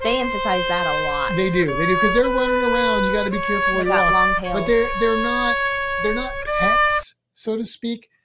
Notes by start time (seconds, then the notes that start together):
0.00 C5
1.66 C#5
2.22 B4
3.31 C#5
3.84 D5
4.44 C#5
6.46 D5